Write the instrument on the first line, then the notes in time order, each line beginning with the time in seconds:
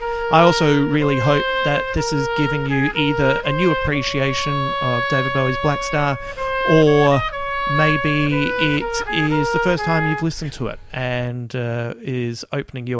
oboe
0.00 A#4
1.00 C5
1.97 A#4
2.69 G#4
2.94 A#4
3.43 C5
3.90 C#5
6.36 C5
6.85 C#5
7.10 D#5
7.31 C#5
8.30 B4
8.80 A#4
9.06 G#4
9.29 A#4
9.77 G#4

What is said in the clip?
I also really hope that this is giving you either a new appreciation of David Bowie's Black Star or maybe it is the first time you've listened to it and uh, is opening you